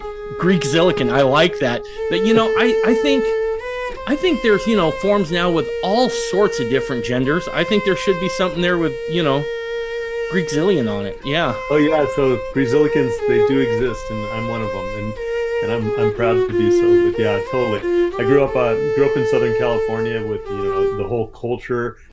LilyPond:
\new Staff \with { instrumentName = "viola" } { \time 4/4 \tempo 4 = 91 gis'2. a'4~ | a'4. b'8 c''2 | ais'2. c''4~ | c''4 ais'2.~ |
ais'4 c''2 ais'4 | gis'8 ais'8 c''2 ais'4 | gis'8 fis'8 f'4 ais'8 c''8 f'8 g'8 | a'2. g'4 | }